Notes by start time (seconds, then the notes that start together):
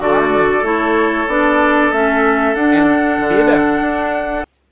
0.00 D3 F#4 A4 D5
0.62 A3 E4 C#5
1.27 B3 D4 D5
1.91 A3 C#4 E5
2.54 D4 F#5
3.19 D3
3.81 D4